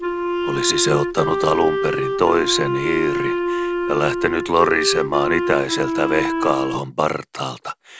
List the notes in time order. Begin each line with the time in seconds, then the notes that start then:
0.00 F4
1.14 G4
2.23 F4
4.56 G4
5.09 F4
5.66 E4